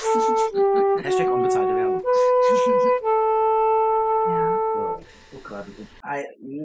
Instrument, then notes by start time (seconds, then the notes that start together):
saxophone
0.00 A4
0.50 G4
1.01 F#4
2.03 B4
3.00 A4